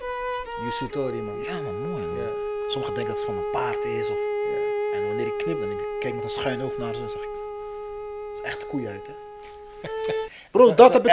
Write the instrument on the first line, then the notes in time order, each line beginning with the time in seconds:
violin
0.00 B4
0.45 A#4
0.90 G#4
9.84 A4